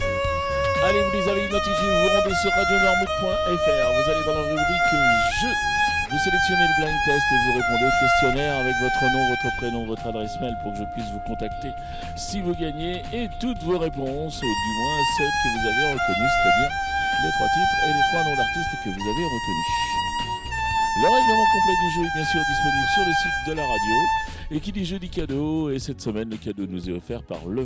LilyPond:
\new Staff \with { instrumentName = "violin" } { \time 4/4 \tempo 4 = 79 cis''2 dis''4 f''4 | dis''2 f''4 gis''4 | g''4 gis''4 f''4 g''4~ | g''4 f''2.~ |
f''2. ais''4 | gis''8 g''8 f''4 g''2~ | g''4 ais''2 a''4~ | a''4 g''2 a''4 | }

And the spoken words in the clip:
Allez, vous les avez identifiés, vous vous rendez sur radionoirmouth.fr, vous allez dans la rubrique Jeux vous sélectionnez le blind test et vous répondez au questionnaire avec votre nom, votre prénom, votre adresse mail pour que je puisse vous contacter si vous gagnez et toutes vos réponses, ou du moins celles que vous avez reconnues, c'est-à-dire les trois titres et les trois noms d'artistes que vous avez reconnus. Le règlement complet du jeu est bien sûr disponible sur le site de la radio. Et qui dit jeudi cadeau, et cette semaine le cadeau nous est offert par Le